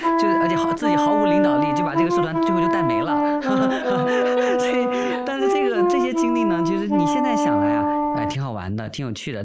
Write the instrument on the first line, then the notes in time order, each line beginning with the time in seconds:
saxophone
0.01 E4
0.80 D4
1.91 E4
2.06 F4
2.30 E4
3.05 D4
3.41 C4
3.80 B3
5.36 G4
5.71 F4
6.09 E4
6.85 D4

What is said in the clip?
就是而且好。自己毫无领导力，就把这个社团最后就带没了。所以，但是这个这些经历呢，其实你现在想来啊，哎，挺好玩的，挺有趣的。